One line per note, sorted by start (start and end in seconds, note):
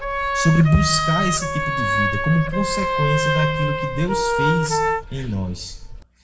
0.00 0.62 C#5
0.64 1.40 D#5
1.40 2.49 C#5
2.52 4.08 C5
4.08 4.69 A#4
4.69 5.00 A4